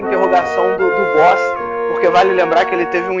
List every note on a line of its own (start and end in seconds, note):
0.00 0.40 C4
0.00 0.79 F#4
0.00 0.39 A4
0.00 0.78 D#5
0.41 0.78 A#3
0.41 0.81 A#4
0.78 1.56 A3
0.78 2.36 F4
0.78 1.57 C5
0.78 1.56 F5
1.56 3.13 A#3
1.56 3.13 A#4
1.56 3.11 C#5
2.38 3.13 F#4